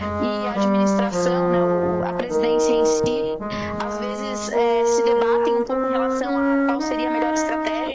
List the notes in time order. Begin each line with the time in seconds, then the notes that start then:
0.00 G#3
0.54 G3
1.11 F3
2.28 D#3
3.39 G#3
4.51 A#3
5.69 C4
6.23 C#4
6.78 D#4